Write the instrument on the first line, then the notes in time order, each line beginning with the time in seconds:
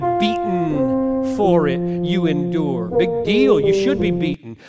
tuba
0.01 F4
0.72 C4
1.42 F3
2.91 A#3
3.25 G#3
3.61 G3
3.98 F3